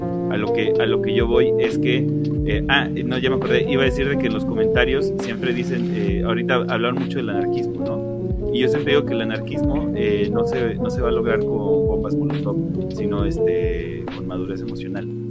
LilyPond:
\new Staff \with { instrumentName = "tuba" } { \time 4/4 \tempo 4 = 139 f4 ais8 a8 g4 a4 | d2.~ d8 g8 | a8 b4 c'4 a4 g8~ | g8 f2.~ f8~ |
f4 f'4 cis'4 fis8 gis8 | a8 b8 cis'4 d'4 gis4 | ais4 b8 a8 gis4 a4 | d4 e8 fis8 gis8 e8 a4 | }